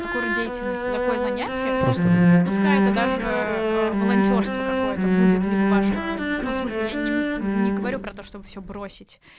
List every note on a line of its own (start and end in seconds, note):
0.00 0.46 F4
0.46 1.45 B3
1.47 1.96 C4
1.96 2.45 F3
2.46 2.95 G3
2.95 3.19 C4
3.22 3.46 B3
3.46 3.92 A3
3.92 4.41 G3
4.46 4.95 C4
4.96 5.41 F#3
5.41 5.91 G3
5.95 6.18 E4
6.18 6.43 D4
6.43 6.68 C4
6.69 6.91 A3
6.91 7.40 D4
7.40 7.90 G3